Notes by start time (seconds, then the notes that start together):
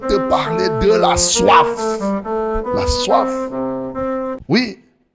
0.01 C4
0.44 A3
0.87 F3
1.34 A#3
1.76 A3
1.99 G3
2.23 A3
2.63 B3
3.08 C4
3.49 C3
3.93 C4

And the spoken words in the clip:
te parler de la soif. La soif. Oui,